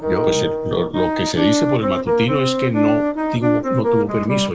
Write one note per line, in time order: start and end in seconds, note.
0.00 0.90 D#3
0.92 1.35 D#4
1.35 1.80 D4
1.81 2.03 C4
2.05 2.26 A#3
2.26 2.71 C4
2.73 3.15 D4
3.15 3.37 D#4
3.41 3.63 D4
3.63 3.83 C4
3.83 4.05 A#3
4.07 4.27 G#3
4.27 4.50 G3